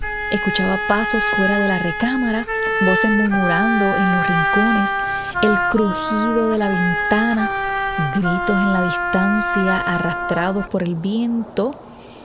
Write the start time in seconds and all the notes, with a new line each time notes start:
0.02 G#4
2.46 A4
3.30 G4
5.33 F4
5.74 D#4
6.59 G#4
7.37 G4
8.23 F4